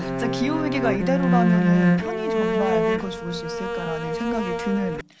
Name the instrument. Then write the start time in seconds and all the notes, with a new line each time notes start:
cello
0.00 C3
1.00 F3
2.00 A3
3.00 A#3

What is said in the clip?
진짜 기후 위기가 이대로라면은 편히 정말 늙어 죽을 수 있을까라는 생각이 드는